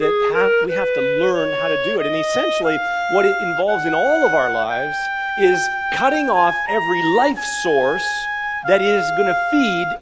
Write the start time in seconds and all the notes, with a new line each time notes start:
0.00 G#4
0.32 A#4
0.68 B4
1.33 C#5
1.98 D#5
2.63 F5
3.67 F#5
4.68 G5
6.34 G#5
6.66 A#5
7.35 G#5
8.63 F5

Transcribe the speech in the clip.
that have, we have to learn how to do it. And essentially, what it involves in all of our lives is cutting off every life source that is going to feed